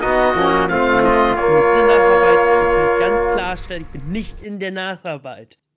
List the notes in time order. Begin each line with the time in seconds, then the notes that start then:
0.00 B3 D#4 F#4 D#5
0.34 A#3 C#4
0.68 A3 C4 F4 F5
1.04 D#5
1.35 A#3 C#5